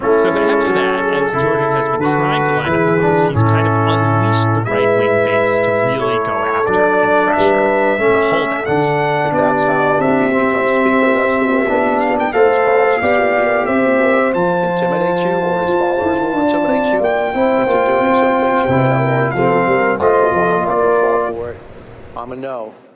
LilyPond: <<
  \new Staff \with { instrumentName = "trumpet" } { \time 4/4 \tempo 4 = 90 a'2. b'4~ | b'4 a'2 e''4~ | e''4 cis''4 d''4 e''4~ | e''4 fis''4 d''4 e''4~ |
e''2 f''16 g''16 f''4.~ | f''8 e''4 a''2~ a''8~ | a''4. g''2~ g''8~ | g''4 f''4 dis''4 d''4 | }
  \new Staff \with { instrumentName = "horn" } { \time 4/4 e'4 fis'8 gis'8 a'2 | gis'4 e'2 b'4~ | b'4 a'2 b'4 | a'2 g'2~ |
g'2~ g'8 c''4 d''8~ | d''8 c''2.~ c''8~ | c''8 d''4. c''2~ | c''8 ais'8 a'8 ais'8 c''8 a'8 ais'4 | }
  \new Staff \with { instrumentName = "trombone" } { \time 4/4 cis'2 e'4 fis'4 | e'8 d'8 cis'2 e'4~ | e'2 d'2 | cis'4 d'2~ d'8 c'8~ |
c'4. d'4 a'4 g'8~ | g'4. f'2~ f'8~ | f'2 e'8 f'4. | e'4 c'4 f'2 | }
  \new Staff \with { instrumentName = "tuba" } { \time 4/4 a8 gis8 fis4 cis4 d4 | e4 a,2 gis4~ | gis4 a4 fis4 g4 | a4 d4 b4 c'4~ |
c'4. b4 a4 b8~ | b8 c'4 f2 f'8 | e'8 d'8 c'8 ais8 c'8 ais8 c'4 | c4 f8 g8 a8 f8 ais4 | }
>>